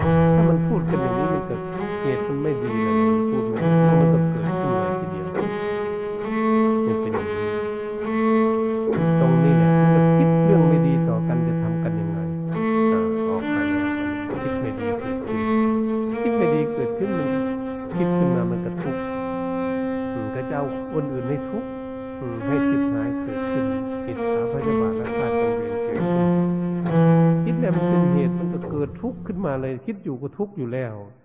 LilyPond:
\new Staff \with { instrumentName = "double bass" } { \time 4/4 \tempo 4 = 67 e4 fis4 gis4 a4 | e4 fis4 gis4 a4 | gis4 a4 e2~ | e2 a4 d'4 |
c'8 ais16 c'16 a4 ais4 c'4 | f4 c'2.~ | c'4 cis'4 c'4 ais8 a8 | ais4 f4 e4 f4 | }